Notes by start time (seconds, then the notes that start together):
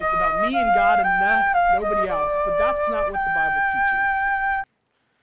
0.00 D#5
0.52 F5
1.03 G5
1.54 F5
1.80 D#5
2.08 D5
3.12 G5